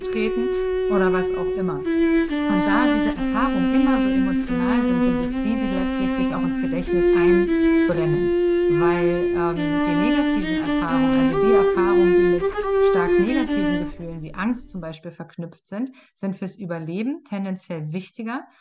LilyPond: \new Staff \with { instrumentName = "viola" } { \time 4/4 \tempo 4 = 138 fis'1~ | fis'16 e'4 d'2 c'8.~ | c'2~ c'16 b4.~ b16~ | b16 c'2.~ c'8 f'16~ |
f'4~ f'16 e'4 f'4.~ f'16~ | f'2 d'2 | dis'8 d'8 c'4 g'4 f'4~ | f'8 g'16 gis'16 g'4 f'8 dis'8 d'4 | }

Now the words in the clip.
treten oder was auch immer. Und da diese Erfahrungen immer so emotional sind, sind es die, die letztlich sich auch ins Gedächtnis einbrennen. Weil ähm, die negativen Erfahrungen, also die Erfahrungen, die mit stark negativen Gefühlen wie Angst zum Beispiel verknüpft sind, sind fürs Überleben tendenziell wichtiger